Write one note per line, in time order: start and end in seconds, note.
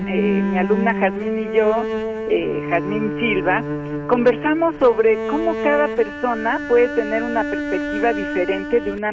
0.00 1.19 G3
1.19 2.39 A3
2.39 4.79 D3
4.79 5.97 A3
5.97 8.97 D4